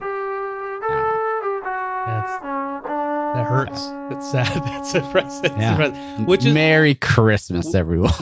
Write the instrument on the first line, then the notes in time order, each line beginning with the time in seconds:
trombone
0.00 G4
0.81 A4
1.42 G4
1.64 F#4
2.42 C#4
2.87 D4
3.66 C#4